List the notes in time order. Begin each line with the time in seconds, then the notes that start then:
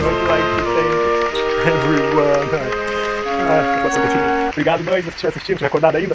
0.00 A3 F4 C5 D#5
0.64 A#3 A#4 D5
1.29 D#3 G4 D#5
2.59 G#3 G#4 C5
3.24 C#4 C#5 F5
3.86 A#3 C#4 F#5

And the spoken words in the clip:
I would like to thank everyone. Ah, obrigado, mãe, se você estiver assistindo, estiver acordado ainda.